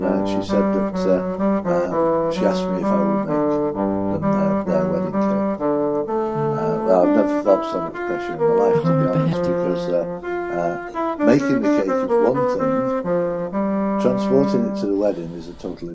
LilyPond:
\new Staff \with { instrumentName = "bassoon" } { \time 4/4 \tempo 4 = 129 g,4 g4 fis4 g8 f8 | e4 fis4 g4 d4 | g,4 g4 fis4 g4 | d4 a2 d'4 |
e'4 f'4 ais4 c'4 | f2 f'4. e'8 | d'8 cis'8 d'8 c'8 ais8 b8 c'4 | f4 g2. | }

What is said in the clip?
uh, she said that uh, uh, she asked me if I would make them their, their wedding cake. Uh, well, I've never felt so much pressure in my life, to Oh, be I honest, bet. because uh, uh, making the cake is one thing, transporting it to the wedding is a totally